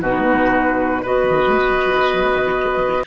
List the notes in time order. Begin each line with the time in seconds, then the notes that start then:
0.00 B2 D#4 F#4 B4
1.02 B3 F#4 B4 D#5